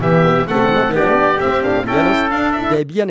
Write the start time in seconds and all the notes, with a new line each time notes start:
0.00 E3 B3 G4 E5
0.46 A3 C4 A4 F#5
0.92 B3 D4 G4 D5
1.39 C4 E5
1.61 D4 F5
1.84 C#4 E4 A4 G5
2.30 D4 F5
2.52 E4 E5